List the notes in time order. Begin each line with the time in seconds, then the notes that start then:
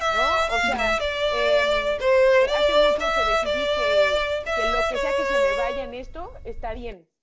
0.00 E5
0.49 F5
0.78 E5
1.00 D5
2.00 C5
2.47 D5
3.00 E5
3.45 D5
4.46 E5
4.93 C#5